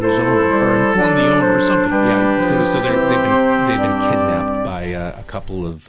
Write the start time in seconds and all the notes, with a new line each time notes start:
0.00 A3 E4 A4 C5
0.49 G3
0.95 F#3 D4 D5
1.40 C5
1.89 G3 G4 B4
2.37 F3
2.82 E3 C4 C5
3.28 C3
3.73 G2 D5